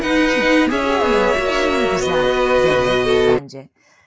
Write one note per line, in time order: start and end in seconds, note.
0.00 0.70 D#4
0.00 0.68 D#4
0.00 0.69 B4
0.00 0.67 F#5
0.68 1.01 C#4
0.68 1.35 G#4
0.68 2.04 C#5
0.68 2.01 E5
1.01 1.35 B3
1.37 2.00 A#3
1.37 3.38 F#4
2.00 2.67 B3
2.00 3.04 B4
2.00 3.36 D#5
2.73 3.38 B2
3.04 3.38 A4